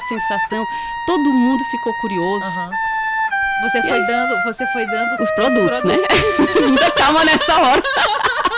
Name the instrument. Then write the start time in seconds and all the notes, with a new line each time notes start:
trumpet
0.00 B5
0.16 A5
0.49 A#5
2.70 A5
3.30 G5
3.90 F5
4.57 G5
4.87 F5
5.18 D#5
5.79 D5